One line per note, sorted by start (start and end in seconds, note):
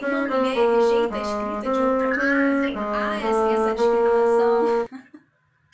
0.01 0.28 C#4
0.29 0.54 C4
0.54 1.08 A#3
1.10 1.64 G#3
1.64 2.16 C4
2.16 2.70 C#4
2.74 3.21 G#3
3.21 3.75 A3
3.76 4.85 A#3